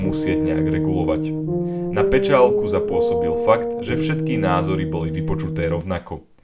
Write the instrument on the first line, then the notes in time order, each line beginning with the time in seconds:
tuba
0.01 D#3
1.46 F3
1.94 G3
2.40 G#3
2.90 A#3
3.88 D#3